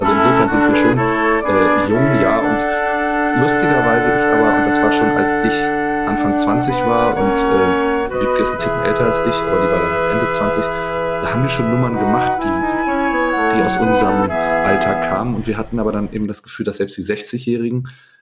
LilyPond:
<<
  \new Staff \with { instrumentName = "flute" } { \time 4/4 \tempo 4 = 126 a'4. b'8 cis''4 d''4 | e''4 fis''2.~ | fis''1~ | fis''1~ |
fis''4 dis''4 e''2~ | e''1~ | e''4 fis''4 gis''2 | fis''2 e''2 | }
  \new Staff \with { instrumentName = "oboe" } { \time 4/4 e'4 fis'8 gis'8 a'4 gis'4 | a'1~ | a'1~ | a'2 b'4 cis''4~ |
cis''4 b'2.~ | b'1~ | b'2. cis''4~ | cis''4 b'8 a'8 gis'2 | }
  \new Staff \with { instrumentName = "clarinet" } { \time 4/4 cis'4 d'4 e'4 d'4 | e'4 d'2.~ | d'1~ | d'2. cis'4~ |
cis'4 fis'4 gis'2~ | gis'1~ | gis'4 fis'4 e'2~ | e'4 dis'4 b2 | }
  \new Staff \with { instrumentName = "bassoon" } { \time 4/4 a4 d4 a4 b4 | cis'4 d'2 d4~ | d1~ | d4 d'4 b4 ais4~ |
ais4 b4 e2~ | e1~ | e4 dis'4 e'8 dis'8 cis'8 b8 | a8 fis8 b4 e2 | }
>>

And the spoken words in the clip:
Also insofern sind wir schon äh, jung, ja. Und lustigerweise ist aber, und das war schon, als ich Anfang 20 war und äh, Wiebke ist ein Ticken älter als ich, aber die war dann halt Ende 20, da haben wir schon Nummern gemacht, die, die aus unserem Alltag kamen. Und wir hatten aber dann eben das Gefühl, dass selbst die 60-Jährigen